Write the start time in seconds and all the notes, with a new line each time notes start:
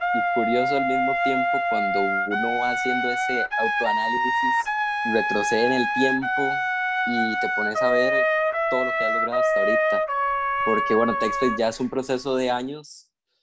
0.00 F5
2.30 F#5
3.50 G#5
3.85 A#5
4.65 G#5
6.21 F#5
7.74 D#5
8.53 E5
9.32 D#5
10.08 C#5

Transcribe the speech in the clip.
Y curioso al mismo tiempo cuando uno va haciendo ese autoanálisis, retrocede en el tiempo y te pones a ver todo lo que has logrado hasta ahorita. Porque bueno, TechSpace ya es un proceso de años